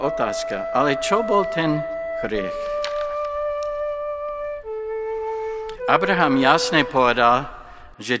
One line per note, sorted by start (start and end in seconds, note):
0.00 2.31 E5
2.33 4.63 D5
4.63 5.78 A4
5.78 6.93 B4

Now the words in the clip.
otázka. Ale čo bol ten hriech? Abraham jasne povedal, že